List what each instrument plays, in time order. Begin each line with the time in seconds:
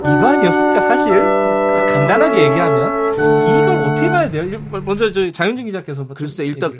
0.00 trombone D4, tuba D4, horn F#4, trumpet F#5
1.07 tuba G3, horn B4, trumpet E5
2.11 tuba A3, trombone C#4, horn A4
3.16 tuba D3, trombone A3, trumpet F#5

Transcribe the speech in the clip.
이거 아니었습니까 사실 그렇죠. 간단하게 네. 얘기하면 이걸 어떻게 봐야 돼요? 먼저 저 장윤진 기자께서 글쎄 일단 얘기를.